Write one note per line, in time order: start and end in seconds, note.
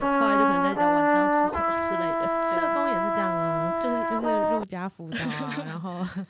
0.00 0.75 C#4
0.75 1.52 D4
1.54 4.22 E4
4.22 4.61 D#4